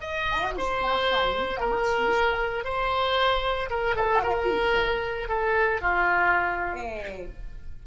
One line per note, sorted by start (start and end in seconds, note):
0.00 0.53 D#5
0.57 1.60 C5
1.60 2.64 A#4
2.64 3.69 C5
3.70 3.95 A#4
3.95 4.22 A4
4.22 5.28 A#4
5.28 5.81 A4
5.81 6.86 F4